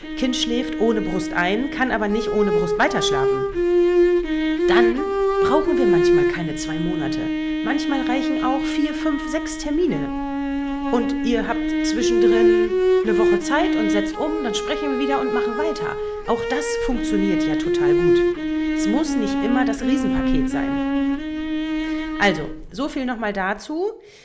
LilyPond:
\new Staff \with { instrumentName = "viola" } { \time 4/4 \tempo 4 = 85 dis'2. gis'4 | g'4 f'4 dis'8 f'8 g'4 | f'4 dis'2.~ | dis'2 cis'2~ |
cis'16 dis'8. f'4 fis'8 f'8 dis'4 | gis'2. ais'4 | dis'4 f'4 dis'4 cis'4 | c'4 cis'4 dis'2 | }